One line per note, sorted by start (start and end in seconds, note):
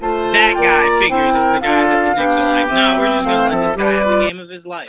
0.00 0.54 A3
0.00 1.07 F4
0.00 0.55 C5
0.00 0.54 A5
0.54 1.09 A#3
0.54 1.09 D5
0.54 0.81 G5
0.81 1.08 A#5
1.07 1.62 C4
1.07 1.61 E4
1.07 1.33 C5
1.07 1.60 G5
1.33 1.60 A#4
1.60 2.16 D4
1.60 2.15 F4
1.60 2.15 A4
1.60 2.67 F5
2.15 2.69 B3
2.15 2.68 D4
2.15 3.24 G4
2.68 2.94 C4
2.68 3.74 C4
2.68 3.22 E5
2.94 3.21 B3
3.23 3.51 A3
3.23 3.50 C5
3.23 3.50 F5
3.50 3.76 F3
3.50 3.77 A4
3.50 3.77 E5
3.74 4.29 G3
3.74 4.01 G4
3.74 4.29 B4
3.74 4.29 D5
4.04 4.29 F4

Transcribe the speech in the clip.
that guy figures is the guy that the Knicks are like, no, we're just gonna let this guy have the game of his life.